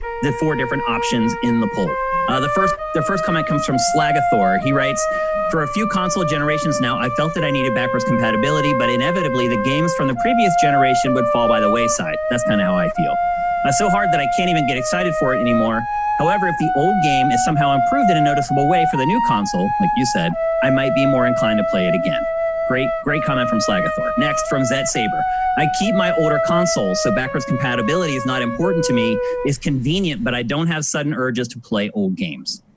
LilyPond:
\new Staff \with { instrumentName = "flute" } { \time 4/4 \tempo 4 = 65 ais'2 c''8 d''8 dis''4 | f''4 dis''4 d''2 | c''2. f''4 | d''4 dis''4 f''2 |
dis''4 gis''4 fis''4 f''4 | fis''8 ais''8 gis''4 e''2~ | e''4 dis''4. e''8 fis''4 | e''4 dis''8 cis''4. b'4 | }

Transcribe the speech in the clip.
the four different options in the poll. Uh, the first the first comment comes from Slagathor. He writes, "For a few console generations now, I felt that I needed backwards compatibility, but inevitably the games from the previous generation would fall by the wayside. That's kind of how I feel. Uh, so hard that I can't even get excited for it anymore. However, if the old game is somehow improved in a noticeable way for the new console, like you said, I might be more inclined to play it again. Great, great comment from Slagathor. Next from Zet Saber. I keep my older consoles, so backwards compatibility is not important to me. It's convenient, but I don't have sudden urges to play old games.